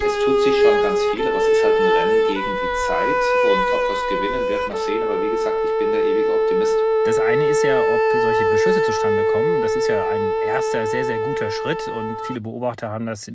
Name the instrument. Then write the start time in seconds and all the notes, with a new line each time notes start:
violin
0.00 G#4
1.17 A4
2.35 B4
4.72 A4